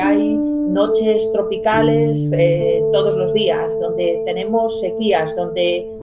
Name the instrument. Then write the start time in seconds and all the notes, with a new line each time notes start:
tuba
0.00 D4
0.85 A3
1.73 D3
2.58 A3